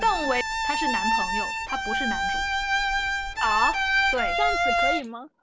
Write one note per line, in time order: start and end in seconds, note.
0.00 1.67 A5
1.68 3.35 G5
3.36 3.73 A5
3.73 4.15 G5
4.17 5.01 F5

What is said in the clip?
邓为他是男朋友，他不是男主啊？对，这样子可以吗？